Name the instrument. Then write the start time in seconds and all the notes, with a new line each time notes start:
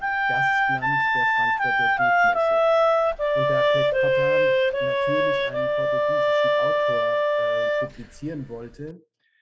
clarinet
0.00 G5
0.80 A5
1.58 G5
1.98 F5
2.34 E5
3.18 D5
3.92 C5
4.72 C#5
5.52 D5